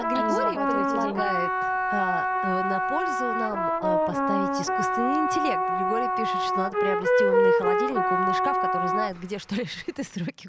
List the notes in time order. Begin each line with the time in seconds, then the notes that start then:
0.00 E4
0.55 C#4
1.17 F#4
3.53 E4
3.81 D#4
4.11 C#4
4.66 F#4
6.72 G#4
7.04 B4
7.32 A#4
7.61 G#4
7.94 F#4